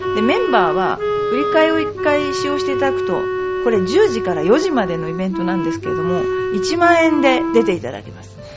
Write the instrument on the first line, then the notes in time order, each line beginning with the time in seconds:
clarinet
0.00 F#4
0.96 G#4
1.94 F#4
5.30 E4
5.81 F#4
6.78 E4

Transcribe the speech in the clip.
でメンバーは振り替えを1回使用していただくと これ10時から4時までのイベントなんですけれども1万円で出ていただけます。